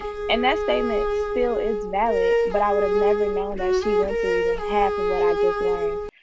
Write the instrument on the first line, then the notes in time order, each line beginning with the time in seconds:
viola
0.00 G#4
2.06 A#4
2.51 G#4
3.57 F#4
3.82 G#4
4.08 A#4
4.58 G#4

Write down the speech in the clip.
And that statement still is valid, but I would have never known that she went through even half of what I just learned